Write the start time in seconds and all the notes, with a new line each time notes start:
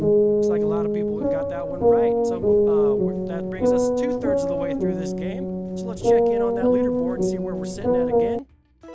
0.00 G#3
1.20 C#4
1.80 A#3
2.42 G#3
2.98 F#3
3.61 B3
4.23 C#4
4.79 F#3
6.04 A#3
6.61 B3
7.17 F#3
7.84 B3
8.10 A#3